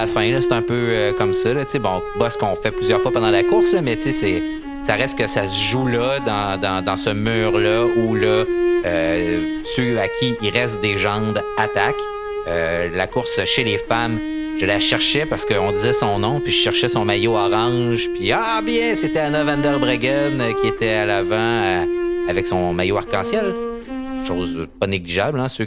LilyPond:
\new Staff \with { instrumentName = "viola" } { \time 4/4 \tempo 4 = 78 f'4 fis'4 gis'4. fis'8 | f'4 dis'4 cis'2~ | cis'4. f'4 fis'8 f'8 dis'8~ | dis'8 ais'4 gis'2~ gis'8~ |
gis'4 ais'4 dis'2 | gis'4 f'2. | dis'4 d'4 dis'8 g'8 f'4~ | f'2 ais4 c'4 | }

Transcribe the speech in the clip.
la fin. C'est un peu comme ça. Là, bon, bosse qu'on fait plusieurs fois pendant la course, mais c'est ça reste que ça se joue là, dans, dans, dans ce mur-là, où là, euh, ceux à qui il reste des jambes attaquent. Euh, la course chez les femmes, je la cherchais parce qu'on disait son nom, puis je cherchais son maillot orange, puis ah bien, c'était Anna van der Breggen euh, qui était à l'avant avec son maillot arc-en-ciel. Chose pas négligeable, hein. ceux